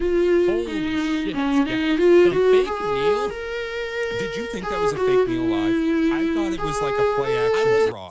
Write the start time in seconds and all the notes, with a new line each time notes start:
0.00 F4
0.67 D#4
1.33 C#4
1.66 D#4
1.98 F4
2.31 F#4
2.65 G#4
3.30 A#4
4.62 G#4
4.96 F#4
5.26 E4
6.58 G#4
7.23 A4